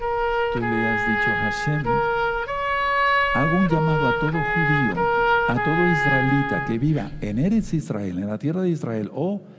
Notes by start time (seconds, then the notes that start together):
0.00 A#4
0.60 G#4
1.84 A#4
2.46 C#5
3.69 A#4
4.33 G#4
4.96 A#4
5.55 G#4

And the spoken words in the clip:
tú le has dicho Hashem, hago un llamado a todo judío, a todo israelita que viva en Eretz Israel, en la tierra de Israel, o